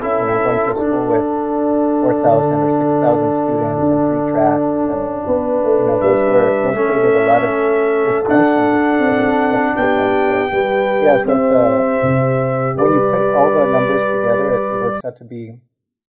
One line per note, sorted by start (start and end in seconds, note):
0.00 0.77 C#4
0.00 0.75 E4
0.00 5.25 A4
0.00 0.75 E5
0.75 2.24 D4
0.75 6.74 D4
0.75 6.00 F#5
2.24 3.74 D3
3.79 4.86 D4
4.86 5.24 C#4
5.26 5.63 B3
5.26 6.76 B4
5.63 6.01 A3
6.00 6.73 G3
6.00 8.25 E5
6.73 8.23 A3
6.73 8.24 C#4
6.73 9.77 A4
8.25 10.48 D4
8.25 8.98 D4
8.25 9.76 F#5
8.98 9.73 C4
9.76 10.51 B3
9.76 10.52 G4
9.76 11.26 G5
10.48 11.24 G3
10.48 14.98 G4
10.48 11.26 B4
11.24 11.99 C4
11.24 12.76 C5
11.24 12.77 E5
12.02 12.77 C3
12.76 15.01 G3
12.76 15.01 B4
12.76 15.01 D5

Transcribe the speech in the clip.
you know, going to a school with 4,000 or 6,000 students and three tracks. And, you know, those were, those created a lot of dysfunction just because of the structure of them. So, yeah, so it's a, when you put all the numbers together, it, it works out to be